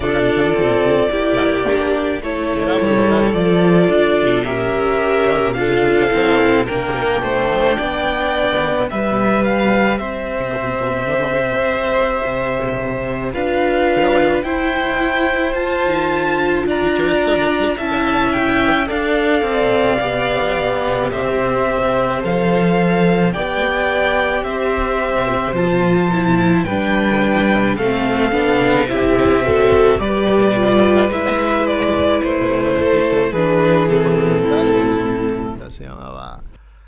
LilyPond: <<
  \new Staff \with { instrumentName = "violin" } { \time 4/4 \tempo 4 = 54 d''2 cis''4 d''4 | e''4 f''4 g''2 | e''8 f''8 e''2. | f''4 g''4 a''4 ais''4 |
a''8 g''8 f''2 e''4 | f''4 g''4 e''4 a''4 | g''4 f''4 e''4 d''4 | e''8 d''8 c''4 b'8 a'4. | }
  \new Staff \with { instrumentName = "violin" } { \time 4/4 a'4 g'4 a'2 | ais'4 a'4 ais'8 c''8 d''4 | b'4 c''2. | b'4 c''2 d''4 |
e''4 d''2 c''4~ | c''4 d''4 c''2 | b'4 a'4 g'8 a'8 b'4~ | b'4. a'8 gis'4 e'4 | }
  \new Staff \with { instrumentName = "viola" } { \time 4/4 f'4 e'8 d'8 e'4 f'4 | g'4 f'8 e'8 d'2 | g'1 | f'4 e'4 f'2 |
e'4 a'4 g'2 | a'4 g'2 f'8 e'8 | d'4 c'8 d'8 e'8 fis'8 g'8 f'8 | e'2 d'8 c'4. | }
  \new Staff \with { instrumentName = "cello" } { \time 4/4 d'8 c'8 ais4 a8 g8 f8 d'8 | cis'4 d'8 c'8 ais8 a8 b4 | g4 c'2 c4 | d'4 e'4 f'4 d'4 |
cis'4 d'8 c'8 b4 c'4 | f4 b4 c'4 f4 | g4 a8 b8 c'4 g4 | gis4 a4 e4 a,4 | }
>>